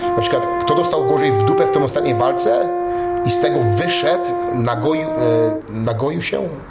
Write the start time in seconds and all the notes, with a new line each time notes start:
0.00 F4
0.93 G4
1.87 F4
4.72 D#4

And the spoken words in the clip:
na przykład, kto dostał gorzej w dupę w tej ostatniej walce, i z tego wyszedł, nagoił, e, nagoił się,